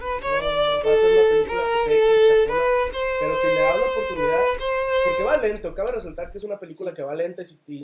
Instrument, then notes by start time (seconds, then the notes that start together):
violin
0.00 B4
0.21 C#5
0.42 D5
0.83 A4
1.48 A#4
1.88 A4
2.48 B4
2.93 C5
4.15 B4
4.59 C5